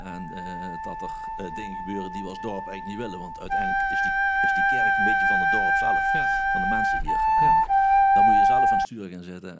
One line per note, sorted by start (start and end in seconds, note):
0.00 3.49 A5
3.49 7.02 G5
7.06 7.65 A5
7.67 8.85 G5